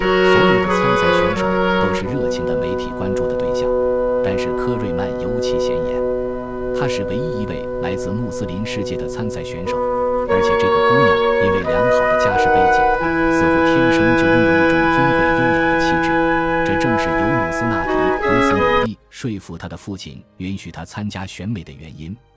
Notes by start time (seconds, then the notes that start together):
0.00 F#3 F#4 A#4 C#5
0.66 G#4 B4
1.00 F3
1.32 F#3 F#4 A#4
2.00 B2 B4 D#5
9.64 B3
10.27 A#3 C#5
11.63 B3 B4 D#5
12.29 D#3 F#5
12.99 E3 E4 G#5
16.83 E4
17.84 D#4 F#4
18.19 C#4 G#4 E5
18.54 B3 D#5